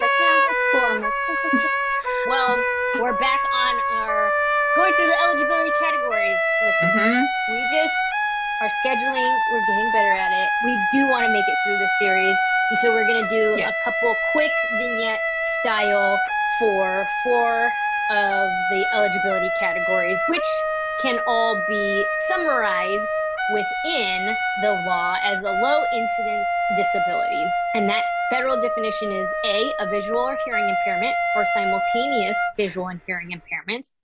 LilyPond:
\new Staff \with { instrumentName = "trumpet" } { \time 4/4 \tempo 4 = 59 cis''8 b'8 cis''4 b'4 cis''4 | d''2 e''4 fis''4 | gis''4 a''4 gis''4 fis''4~ | fis''4 e''2~ e''8 fis''8 |
gis''2 fis''4 e''4 | dis''2. fis''4~ | fis''4 f''2. | dis''2 f''2 | }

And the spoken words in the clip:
like, no, it's cool. And I'm like, cool, cool, cool. well, we're back on our going through the eligibility categories. Listen, hmm we just are scheduling. We're getting better at it. We do want to make it through the series. And so we're going to do Yes. a couple quick vignette style for four of the eligibility categories, which can all be summarized within the law as a low incidence disability. And that federal definition is A, a visual or hearing impairment or simultaneous visual and hearing impairments,